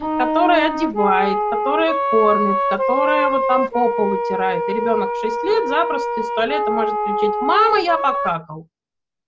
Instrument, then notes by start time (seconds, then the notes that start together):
saxophone
0.00 D#4
0.93 G#4
1.85 C#5
2.77 C5
3.71 A#4
6.45 G#4
7.84 C#5